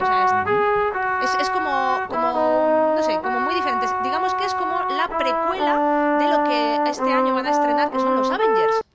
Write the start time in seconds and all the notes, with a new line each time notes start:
0.00 F#4
0.45 G#4
0.93 F#4
2.12 E4
2.34 D#4
3.23 F#4
5.10 E4
5.58 D4
6.98 C4
7.44 D4
7.92 C4
8.37 A4